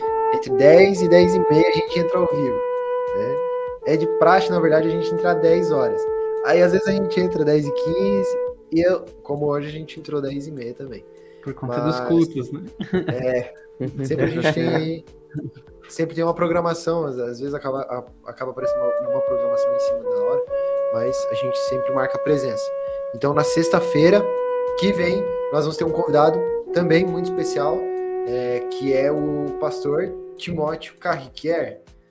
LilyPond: \new Staff \with { instrumentName = "horn" } { \time 4/4 \tempo 4 = 63 a'8 g'8 a'4 b'2 | a'1 | b'4 a'2.~ | a'1~ |
a'2.~ a'8 d''8 | cis''4 b'8 cis''2~ cis''8~ | cis''8 b'2~ b'8 ais'4 | fis'1 | }